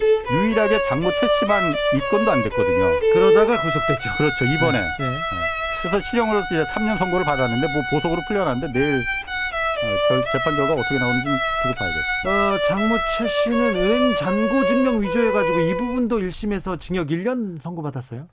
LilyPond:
\new Staff \with { instrumentName = "violin" } { \time 4/4 \tempo 4 = 120 a'8 b'8 cis''4 d''4 e''8 d''8 | cis''4 b'4 a'4 e''4 | fis''2 e''2 | fis''1~ |
fis''4. g''4 fis''8 e''8 d''8~ | d''8 e''4 fis''4 e''4 fis''8~ | fis''8 e''8 d''8 e''4 d''8 cis''8 d''8~ | d''8 cis''4. b'2 | }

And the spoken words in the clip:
네. 유일하게 장모 최 씨만 입건도 안 됐거든요. 그러다가 구속됐죠. 그렇죠. 이번에. 네. 네. 그래서 실형으로 이제 3년 선고를 받았는데 뭐 보석으로 풀려났는데 내일 어, 결, 재판 결과 어떻게 나오는지 두고 봐야겠습니다. 어, 장모 최 씨는 은행 잔고 증명 위조해 가지고 이 부분도 1심에서 징역 1년 선고받았어요?